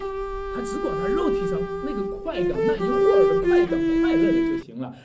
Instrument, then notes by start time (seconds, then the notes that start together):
viola
0.00 G4
2.32 F4
2.54 A4
2.78 G4
3.43 F4
3.69 E4